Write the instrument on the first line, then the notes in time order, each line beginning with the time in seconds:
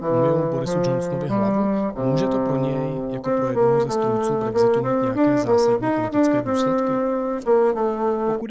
bassoon
0.00 E3
0.64 F3
1.28 G3
1.94 C3
3.22 C4
3.54 A#3
3.87 A3
4.53 A#3
4.82 C4
5.14 D4
5.46 A#3
5.81 D#4
6.11 D4
6.44 C4
7.45 A#3
7.74 A3